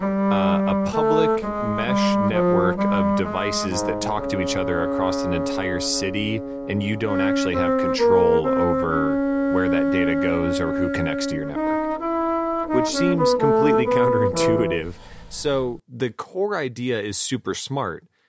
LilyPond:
\new Staff \with { instrumentName = "bassoon" } { \time 4/4 \tempo 4 = 130 g2 a4 gis4 | g4 f4 g4 gis4 | gis,4 cis2.~ | cis2.~ cis16 cis'8.~ |
cis'16 c'4 ais4 c'4 cis'8.~ | cis'1~ | cis'4 dis'4 e'4. dis'8 | cis'8 b8 a4 b4 e4 | }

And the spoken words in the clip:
uh, a public mesh network of devices that talk to each other across an entire city, and you don't actually have control over where that data goes or who connects to your network, which seems completely counterintuitive. So the core idea is super smart